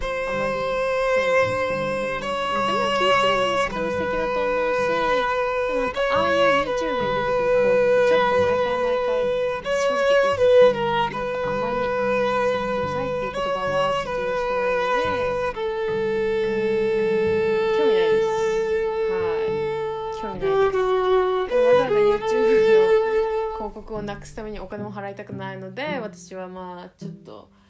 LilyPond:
\new Staff \with { instrumentName = "violin" } { \time 4/4 \tempo 4 = 81 c''2. cis''4~ | cis''4 b'2. | cis''4 b'2.~ | b'4 cis''4 b'8 ais'8 b'4~ |
b'2 cis''4 b'4~ | b'4 a'2.~ | a'2.~ a'8 g'8 | fis'4 b'8 gis'8 a'2 | }